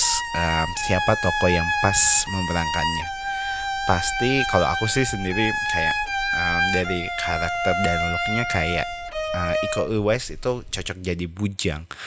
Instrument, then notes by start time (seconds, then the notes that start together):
violin
0.00 A#5
0.75 G#5
2.26 A#5
3.01 G5
5.30 G#5
6.06 G5
6.83 F5
9.12 D#5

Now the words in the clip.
um, siapa tokoh yang pas memerankannya? Pasti kalau aku sih sendiri kayak um, dari karakter dan looknya kayak uh, Iko Uwais itu cocok jadi Bujang,